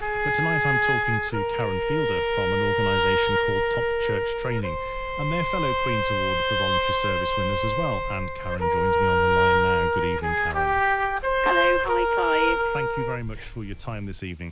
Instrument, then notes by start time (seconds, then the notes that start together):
oboe
0.00 G#4
1.32 A#4
4.62 C5
8.59 A#4
10.22 G#4
10.53 G4
11.22 C5
11.88 A#4